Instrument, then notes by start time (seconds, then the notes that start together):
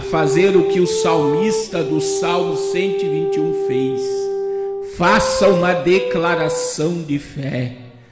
horn
0.00 G4
0.81 A4
1.68 G4
5.01 C5
5.92 B4